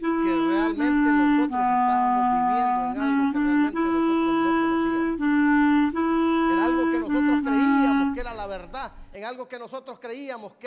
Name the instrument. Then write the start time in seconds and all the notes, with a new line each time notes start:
clarinet
0.00 E4
0.75 D4
1.49 B3
2.95 C#4
3.32 D4
3.72 E4
5.18 D4
5.92 E4
7.05 D4
7.41 C#4